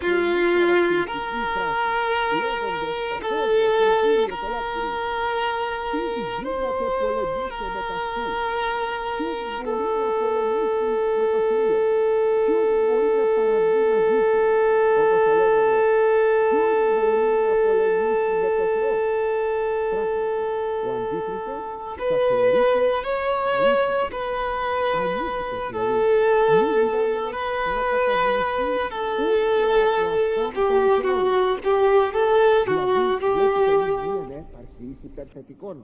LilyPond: \new Staff \with { instrumentName = "violin" } { \time 4/4 \tempo 4 = 56 f'4 ais'2 a'4 | ais'2 c''4 ais'4~ | ais'4 a'2.~ | a'1~ |
a'1~ | a'8 b'4 cis''4 b'4. | a'4. b'4. a'4~ | a'8 g'8 fis'8 g'8 a'8 fis'8 g'4 | }